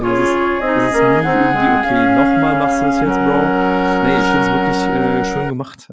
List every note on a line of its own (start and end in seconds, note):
0.00 0.60 C#3
0.00 0.61 F4
0.00 3.07 G#4
0.00 0.60 C#5
0.60 0.90 C4
0.60 0.90 D#4
0.60 1.21 D#5
0.90 1.23 A#3
0.90 1.20 C#4
1.22 1.53 C4
1.22 1.52 D#4
1.22 1.82 F#5
1.52 1.84 G#3
1.52 1.82 C4
1.82 5.50 C#4
1.82 2.46 C#4
1.82 3.05 F5
2.48 3.04 C#3
3.04 5.49 F#3
3.04 5.50 A#4
3.04 5.50 F#5